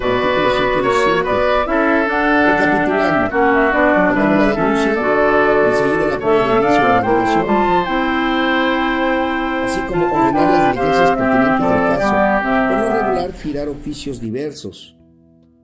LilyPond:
<<
  \new Staff \with { instrumentName = "flute" } { \time 4/4 \tempo 4 = 145 d''2 cis''4 d''4 | e''4 fis''2 e''4 | fis''8 e''8 d''4 e''2 | d''2. e''4 |
f''4 g''4 a''4 g''4~ | g''1 | a''4 g''4 f''4 e''4 | d''2 e''2 | }
  \new Staff \with { instrumentName = "oboe" } { \time 4/4 b'2 cis''4 b'4 | a'2. g'4 | fis'2 b'4 a'4~ | a'2. cis''4 |
d''4 c''2.~ | c''1~ | c''4 b'4 c''4 g'4 | a'4 g'2. | }
  \new Staff \with { instrumentName = "clarinet" } { \time 4/4 fis'1 | e'4 d'2. | cis'4 d'2 cis'4 | fis'2. a'4~ |
a'4 e'4 f'4 e'4~ | e'1 | f'8 e'8 f'4 g'4 c'4~ | c'4 b4 c'4 b4 | }
  \new Staff \with { instrumentName = "bassoon" } { \time 4/4 b,4 b4 ais4 b4 | cis'4 d'2. | ais4 b8 fis8 g4 a4 | d2. a4 |
d'8 c'8 ais8 a8 g8 f8 c'4~ | c'1 | f'8 e'8 d'4 c'2 | f4 g4 c2 | }
>>